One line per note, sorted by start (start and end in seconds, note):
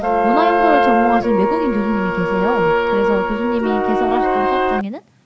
0.00 1.20 A3
0.00 3.60 F4
0.00 1.22 C5
0.00 1.21 F5
1.21 3.61 A#3
1.21 4.22 A#4
1.21 3.61 C#5
3.60 4.81 D#4
3.60 4.80 F#4
3.60 4.81 F#5
4.22 4.81 C5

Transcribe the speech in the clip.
문화 연구를 전공하신 외국인 교수님이 계세요. 그래서 교수님이 개설하셨던 수업 중에는